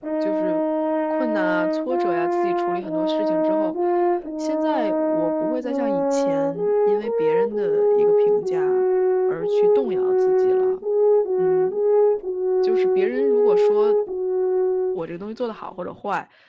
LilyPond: \new Staff \with { instrumentName = "horn" } { \time 4/4 \tempo 4 = 128 dis'1 | f'2 dis'2 | f'4 dis'2. | cis'2 gis'4 ais'4 |
gis'2 fis'2 | gis'4 fis'2 gis'4 | fis'4 gis'4 fis'2 | gis'2 fis'2 | }